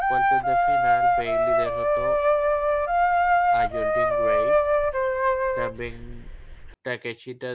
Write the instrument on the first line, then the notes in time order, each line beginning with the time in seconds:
flute
0.00 G5
0.42 F5
1.24 E5
1.64 D5
2.86 F5
3.70 D#5
4.10 D5
4.93 C5